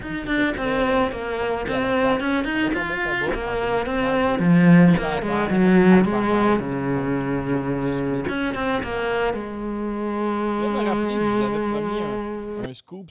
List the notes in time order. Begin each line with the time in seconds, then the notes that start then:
0.01 D#4
0.26 D4
0.57 C4
1.11 A#3
1.68 C4
2.20 C#4
2.44 D#4
2.73 F4
3.34 A#3
3.86 C4
4.39 F3
4.97 A#3
5.22 G#3
5.49 F#3
6.05 G#3
6.59 C#3
8.28 C#4
8.54 C4
8.83 A#3
9.33 G#3